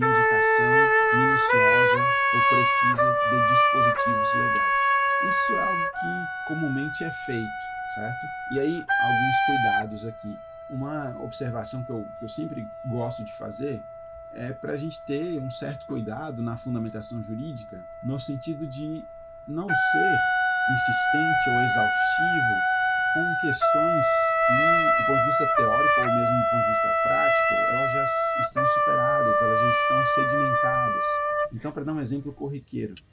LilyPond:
\new Staff \with { instrumentName = "trumpet" } { \time 4/4 \tempo 4 = 61 a'4. b'8 cis''4 d''4 | cis''2 fis''2~ | fis''4 g''4 e''2~ | e''1~ |
e''1 | fis''1 | e''2 d''8 e''4.~ | e''4 d''2. | }